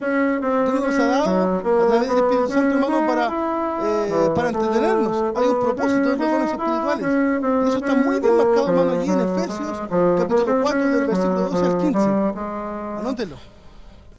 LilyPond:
\new Staff \with { instrumentName = "bassoon" } { \time 4/4 \tempo 4 = 146 cis'4 c'4 cis'4 fis4 | ais4 b4 cis'4 dis'4 | e'2 e4 a4~ | a4 b4 cis'4 dis'4 |
e'4 cis'4 c'4 cis'4 | ais4 f4 fis4 gis4 | f4 ais8 c'8 cis'4 fis4 | f4 g4 gis2 | }